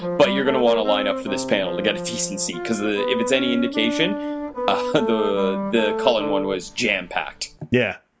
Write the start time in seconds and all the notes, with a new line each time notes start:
0.00 F3
0.23 G3
0.43 A3
0.64 A#3
0.83 C4
1.23 C3
1.61 F3
2.51 F4
2.95 B3
3.32 C#4
3.72 D4
4.54 B3
4.95 A3
5.34 G3
5.74 A3
6.17 D3